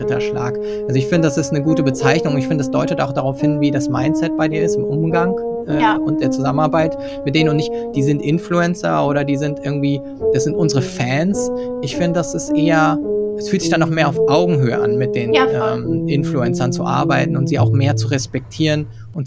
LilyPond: \new Staff \with { instrumentName = "tuba" } { \time 4/4 \tempo 4 = 106 gis2 cis'4 c'8 ais8 | c'4 cis'4 d'4 dis'4 | gis4 ais4 dis'4 c'4 | cis'4 ais4 gis2 |
cis'2 a8 gis8 fis4 | b4 cis'4 d'4 gis4 | e4 a4 gis4 a4 | e4 f4 e4 a,4 | }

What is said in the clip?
Ritterschlag. Also ich finde, das ist eine gute Bezeichnung. Ich finde, das deutet auch darauf hin, wie das Mindset bei dir ist im Umgang äh, ja. und der Zusammenarbeit mit denen und nicht, die sind Influencer oder die sind irgendwie, das sind unsere Fans. Ich finde, das ist eher, es fühlt sich dann noch mehr auf Augenhöhe an, mit den ja, ähm, Influencern zu arbeiten und sie auch mehr zu respektieren und